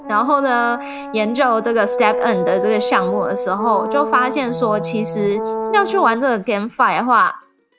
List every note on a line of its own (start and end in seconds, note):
0.00 1.76 C#4
1.76 3.53 B3
3.55 4.41 A3
4.41 5.29 E3
5.31 6.19 A3